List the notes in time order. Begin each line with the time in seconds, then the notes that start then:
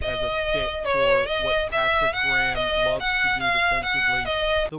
0.01 D#5
0.84 C#5
1.26 D#5
1.71 E5
2.13 F#5
2.54 D#5
2.99 F#5
3.40 F5
3.83 F#5
4.25 D#5